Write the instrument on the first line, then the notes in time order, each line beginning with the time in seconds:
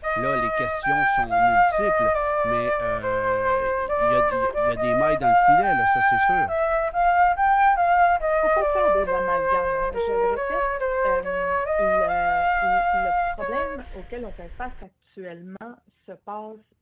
flute
0.02 D#5
0.82 G5
1.29 F5
1.71 D#5
2.14 D5
3.02 C5
3.88 D5
4.30 C5
4.53 D5
4.76 D#5
5.20 F5
5.62 G5
6.48 E5
6.92 F5
7.36 G5
7.76 F5
8.19 D#5
8.62 D5
9.06 C5
9.94 A#4
10.36 C#5
10.79 C5
11.24 C#5
11.65 D#5
12.07 F5
13.38 C#5